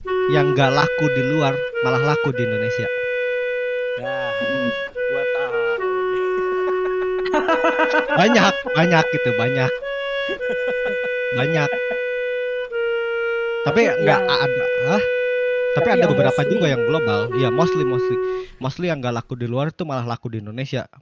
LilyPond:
\new Staff \with { instrumentName = "clarinet" } { \time 4/4 \tempo 4 = 104 fis'4 b'2 ais'4 | b'2. cis''4~ | cis''8 b'4 ais'8 fis'2~ | fis'4 b'4 cis''4 b'4~ |
b'4 cis''4 b'2~ | b'2 ais'2 | b'1~ | b'4 ais'4 fis'2 | }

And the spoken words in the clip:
yang gak laku di luar malah laku di Indonesia. Nah, mm. gua tahu nih. Banyak, banyak gitu, banyak. Banyak. Tapi nggak yang ada, hah? Tapi tapi ada beberapa juga mostly. yang global. Iya, mostly mostly. Mostly yang gak laku di luar itu malah laku di Indonesia.